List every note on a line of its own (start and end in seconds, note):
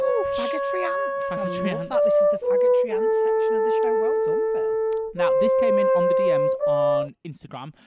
0.00 1.90 C#5
1.92 2.40 D5
2.42 2.89 B4
2.89 5.16 A4
5.16 6.59 C5
6.59 7.07 D5